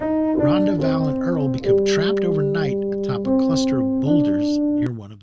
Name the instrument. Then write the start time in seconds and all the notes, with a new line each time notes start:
tuba
0.00 D#4
0.38 D4
0.80 C4
1.64 G3
3.24 C4
4.05 D4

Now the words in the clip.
Rhonda, Val, and Earl become trapped overnight atop a cluster of boulders near one of